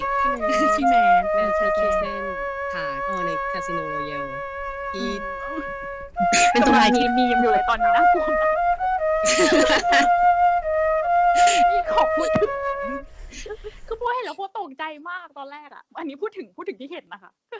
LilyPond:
\new Staff \with { instrumentName = "flute" } { \time 4/4 \tempo 4 = 147 cis''4 dis''4 f''4 dis''4~ | dis''4 cis''2.~ | cis''1~ | cis''2. f''4 |
gis''4 fis''2 f''4 | dis''4 f''8 fis''8 dis''2 | f''2 dis''4 f''4~ | f''4 dis''4. cis''4. | }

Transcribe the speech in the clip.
พี่ Mads พี่ Mads Mads Mikkelsen ค่ะเออในคาสิโนโรเยลอืที่มเป็นตัวร้ายกำลังที่มีมีมอยู่เลยตอนนี้น่ากลัวมากมีขอพูดถึงคือพวกเห็นแล้วพวกตกใจมากตอนแรกอะ อันนี้พูดถึงพูดถึงที่เห็นนะคะ